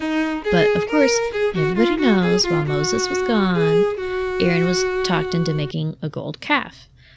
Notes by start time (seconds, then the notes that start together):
0.00 D#4
0.44 G#4
0.87 A#4
1.32 G#4
1.55 F#4
1.75 F4
1.97 F#4
2.22 G#4
2.43 F4
2.67 F#4
3.53 G#4
3.97 F#4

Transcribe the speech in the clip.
but of course, everybody knows while Moses was gone, Aaron was talked into making a gold calf.